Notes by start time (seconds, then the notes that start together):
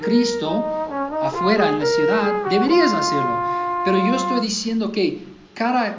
0.00 A#4
0.45 D#4
0.90 C#4
1.11 D#4
1.34 F4
1.58 G#4
1.80 A#4
2.22 G#4
2.44 F#4
2.69 F4